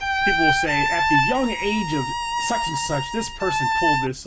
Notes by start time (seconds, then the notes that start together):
0.00 G5
0.66 A5
1.34 A#5
3.40 A5